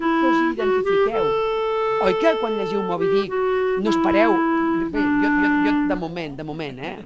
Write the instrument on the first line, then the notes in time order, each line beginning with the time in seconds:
clarinet
0.00 E4
0.56 F#4
0.83 G4
1.10 A4
2.97 G4
3.27 F#4
3.82 E4
4.91 D4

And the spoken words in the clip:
que us identifiqueu. Oi que quan llegiu Moby Dick no espereu, bé, jo, jo, jo de moment, de moment, eh?